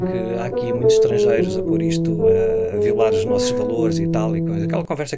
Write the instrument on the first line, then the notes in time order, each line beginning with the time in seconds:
tuba
0.00 F#3
0.52 B3
0.81 A3
1.07 G#3
1.38 F#3
1.65 E3
2.19 A3
2.71 G#3
2.97 A3
3.26 B3
3.75 E3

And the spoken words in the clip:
que há aqui muitos estrangeiros a pôr isto, a, a violar os nossos valores e tal. E coisa. Aquela conversa